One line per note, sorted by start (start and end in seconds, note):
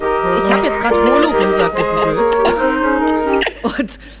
0.00 0.21 D#3
0.00 0.86 G4
0.00 1.72 A#4
0.00 0.84 D#5
0.23 0.42 F3
0.42 0.63 G3
0.64 0.85 G#3
0.87 1.30 A#3
0.87 1.30 F4
0.87 1.27 D5
1.27 1.72 D#3
1.27 1.71 G4
1.27 2.13 D#5
1.71 2.14 G#3
1.71 2.35 G#4
1.71 2.14 C5
2.14 2.58 A#3
2.14 2.78 A#4
2.14 2.57 C#5
2.37 2.44 G4
2.44 2.55 F4
2.56 2.81 C4
2.56 3.20 D#4
2.56 2.99 C5
2.80 3.00 C#4
2.80 3.22 G#4
2.99 3.43 D#4
2.99 3.42 A#4
3.22 3.43 C#4
3.22 3.43 G4